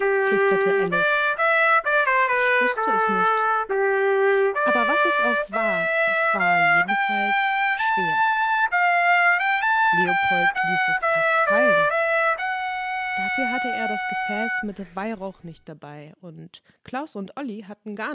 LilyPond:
\new Staff \with { instrumentName = "trumpet" } { \time 4/4 \tempo 4 = 131 g'2 d''4 e''4 | d''8 c''8 b'4 a'2 | g'2 d''2 | e''2 f''4 g''4~ |
g''4 a''2 f''4~ | f''8 g''8 a''4 g''4 fis''4 | e''4 d''4 e''4 fis''4~ | fis''1 | }